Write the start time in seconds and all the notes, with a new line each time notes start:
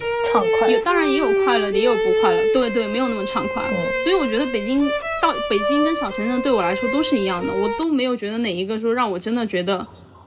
0.00 A#4
0.39 A4
0.87 G4
1.71 A4
2.60 C5
4.79 D5
5.02 E5
5.21 D5
6.09 C5
7.39 A#4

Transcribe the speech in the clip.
畅快有，当然也有快乐的，也有不快乐。对对，没有那么畅快。所以我觉得北京到北京跟小城镇对我来说都是一样的，我都没有觉得哪一个说让我真的觉得